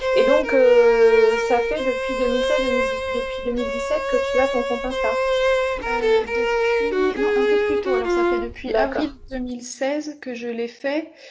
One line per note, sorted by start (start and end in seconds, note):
0.00 0.43 C5
0.43 1.75 A#4
1.75 3.54 C5
3.57 4.89 C#5
4.89 5.79 C5
5.82 6.01 A#4
6.01 6.23 A4
6.26 6.91 A#4
6.91 7.14 F#4
7.16 7.83 G#4
7.84 8.04 F#4
8.04 8.49 F4